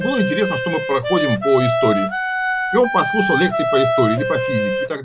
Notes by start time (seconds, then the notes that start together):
0.00 C5
1.03 D5
1.40 E5
2.10 F#5
2.82 G5
3.51 E5
4.17 C5